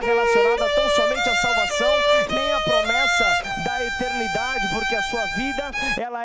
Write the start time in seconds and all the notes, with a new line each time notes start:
0.01 A#4
0.57 D5
1.14 F5
1.70 D5
2.29 D#5
2.84 F5
3.43 G5
5.72 G#5